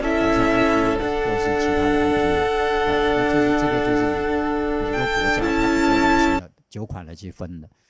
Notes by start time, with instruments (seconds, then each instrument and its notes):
0.00 cello C#4, viola E4, violin A4 E5
0.98 viola D4, cello D4, violin F#5
4.92 violin G5
5.41 cello C#4, viola E4, violin A5